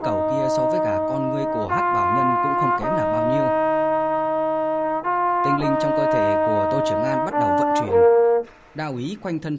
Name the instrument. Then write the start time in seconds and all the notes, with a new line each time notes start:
trombone
0.00 D#4
1.68 F4
2.82 D#4
5.03 F4
5.62 D#4
7.31 D4
7.88 A#3